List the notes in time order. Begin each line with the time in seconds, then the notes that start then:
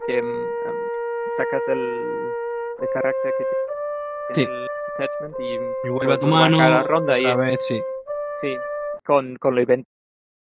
0.00 A#4
2.78 C5
3.68 D5
5.32 C5
8.06 D5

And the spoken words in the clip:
Que sacas el, el carácter que tiene Sí. el attachment y, Y vuelve a tu mano. cada ronda y vez, sí. Sí, con, con el evento